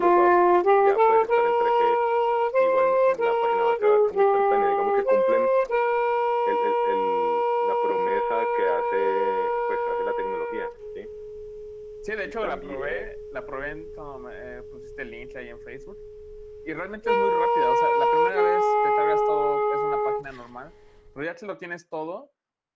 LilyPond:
\new Staff \with { instrumentName = "saxophone" } { \time 4/4 \tempo 4 = 95 f'4 g'8 a'8 ais'2 | c''4 ais'4 gis'8 g'4. | c''4 ais'2.~ | ais'1~ |
ais'4 gis'2.~ | gis'1~ | gis'2. ais'4~ | ais'4 gis'2. | }